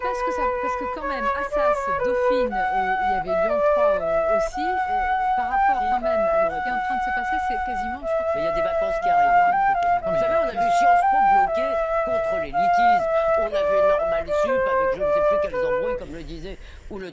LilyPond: \new Staff \with { instrumentName = "flute" } { \time 4/4 \tempo 4 = 120 b'2 cis''4 d''8 cis''8 | b'4 fis''4. e''8 d''4 | e''4 fis''2 g''8 fis''8 | e''4 fis''2. |
e''2 f''4 g''8 f''8 | e''4 f''4 g''4 e''4~ | e''4 f''4 e''4 d''4 | e''8 d''8 c''4 d''4 b'4 | }